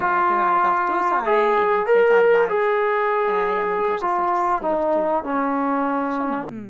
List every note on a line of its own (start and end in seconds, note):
0.00 1.24 F4
1.25 1.86 G#4
1.86 2.48 A#4
2.49 4.01 G#4
4.01 4.61 F4
4.61 5.23 D#4
5.23 6.47 C#4